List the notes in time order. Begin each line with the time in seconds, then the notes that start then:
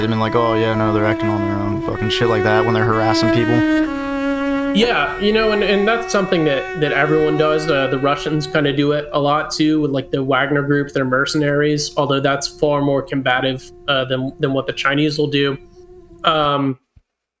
0.00 E4
1.92 F#4
2.92 E4
3.37 D#4
3.85 C#4
4.84 F#4
8.71 F4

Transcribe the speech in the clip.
They've been like, oh yeah, no, they're acting on their own, fucking shit like that when they're harassing people. Yeah, you know, and, and that's something that that everyone does. Uh, the Russians kind of do it a lot too, with like the Wagner Group, their mercenaries. Although that's far more combative uh, than than what the Chinese will do. Um,